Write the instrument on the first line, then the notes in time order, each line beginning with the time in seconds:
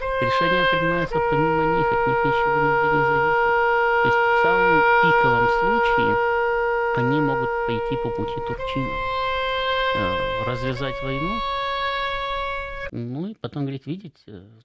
oboe
0.00 C5
1.10 A#4
8.58 C5
10.75 C#5